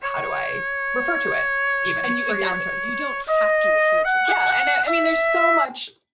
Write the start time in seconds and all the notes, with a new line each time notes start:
0.02 C#5
3.27 D#5
4.04 F#5
4.86 E5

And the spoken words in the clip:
How do I refer to it? Even and you, exactly. you don't have to adhere to it. Yeah, and I, I mean, there's so much